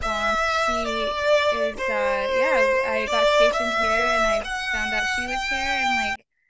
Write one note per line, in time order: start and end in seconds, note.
0.02 0.85 E5
0.85 1.73 D5
1.78 3.07 C5
3.07 3.51 D5
3.52 4.40 E5
4.44 5.27 F#5
5.27 6.15 G5